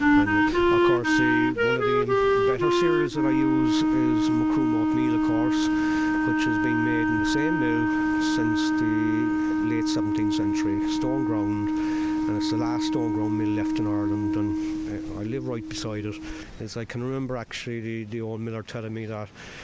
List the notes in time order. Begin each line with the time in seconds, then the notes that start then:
0.00 D4
0.25 D#4
0.51 F4
1.01 D#4
1.55 A#4
1.78 G#4
2.06 G4
2.57 F4
3.10 D#4